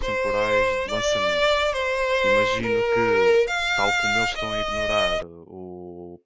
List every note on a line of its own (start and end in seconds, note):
0.02 0.88 C5
0.88 1.73 D5
1.73 2.60 C5
2.62 3.47 A#4
3.47 4.34 F5
4.35 5.22 D#5